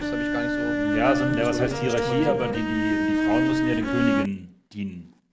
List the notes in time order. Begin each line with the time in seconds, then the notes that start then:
0.00 D4
1.70 A#3
2.53 D#4
3.84 C#4